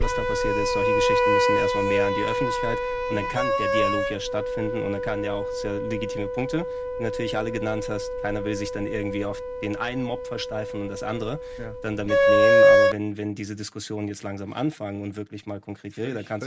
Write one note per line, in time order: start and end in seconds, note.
0.02 3.34 B4
3.34 4.15 C#5
4.15 12.07 B4
12.08 12.92 C#5